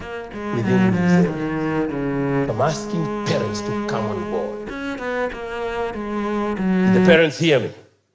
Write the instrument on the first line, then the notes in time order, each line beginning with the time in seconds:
cello
0.00 A#3
0.33 G#3
0.64 F#3
0.93 F3
1.27 D#3
1.89 C#3
2.48 G#3
4.69 C#4
4.98 B3
5.33 A#3
5.94 G#3
6.58 F#3